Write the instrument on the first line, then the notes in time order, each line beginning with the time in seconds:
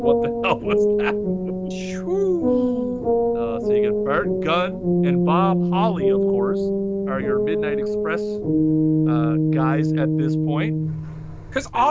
tuba
0.00 A#3
0.64 G#3
1.23 F#3
2.41 B3
3.03 A#3
3.61 G#3
4.23 F#3
4.82 F3
5.99 G3
7.21 G#3
8.44 D#3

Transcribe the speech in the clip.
what the hell was that? Shoo. Uh, so you get Bart Gunn and Bob Holly, of course, are your Midnight Express uh, guys at this point. Because were both-